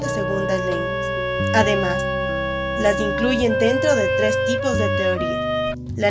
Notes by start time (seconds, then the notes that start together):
0.00 C#5
3.46 C5
4.59 C#5
5.16 D#5